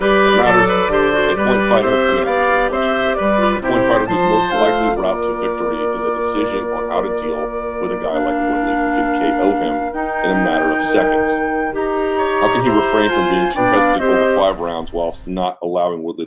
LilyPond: <<
  \new Staff \with { instrumentName = "flute" } { \time 4/4 \tempo 4 = 133 d''1 | e''4 f''4 e''4 d''4 | c''4 a''4 f''4 d''4~ | d''1~ |
d''2 f''2~ | f''2 g''2~ | g''2 ais''2~ | ais''4 gis''4 g''8 f''8 dis''4 | }
  \new Staff \with { instrumentName = "oboe" } { \time 4/4 b'4 a'8 b'8 c''4 b'4 | c''4 d''4 c''4 b'4 | g'4 c''2 ais'4~ | ais'1~ |
ais'1~ | ais'1~ | ais'2. cis''4 | c''2 d''4 c''4 | }
  \new Staff \with { instrumentName = "clarinet" } { \time 4/4 g'4 a'4 g'8 fis'8 g'4~ | g'2.~ g'8 f'8 | e'4 f'2.~ | f'1~ |
f'2 d'2~ | d'2 dis'2~ | dis'2 g'2~ | g'4 f'4 d'4 g'4 | }
  \new Staff \with { instrumentName = "bassoon" } { \time 4/4 g4 fis4 d4 g4 | c'4 b4 c'4 g4 | c4 f4 a4 ais4~ | ais1~ |
ais1~ | ais2 dis'2 | dis2 dis'2 | e'4 f'4 b4 c'4 | }
>>